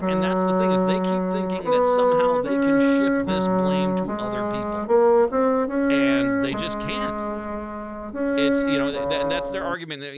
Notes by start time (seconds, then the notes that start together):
0.00 F#3
1.64 B3
2.43 C#4
3.25 F#3
4.07 G#3
4.87 A#3
5.30 C4
5.67 C#4
6.52 G#3
8.12 C#4
8.92 C#3